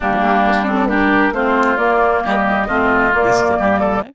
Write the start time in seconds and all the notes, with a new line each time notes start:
0.00 G3 A#3 D4 G4
0.65 C4 A4
0.87 D4 G4 A#4
1.31 A3 C4 F4 C5
1.76 A#3 D5
2.24 G3 G4 D#5
2.67 A3 C4 F4
3.11 A#3 D5
3.59 G3 G4
3.79 A4